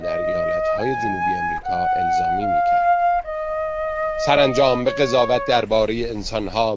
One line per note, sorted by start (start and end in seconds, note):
0.00 0.78 D#5
0.78 1.59 G#5
1.63 2.41 F#5
2.41 3.22 F5
3.23 4.84 D#5
4.84 5.65 C#5